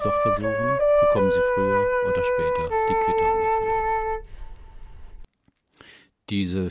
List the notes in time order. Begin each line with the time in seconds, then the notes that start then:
0.00 D5
0.42 C#5
0.79 D5
1.16 B4
2.69 A4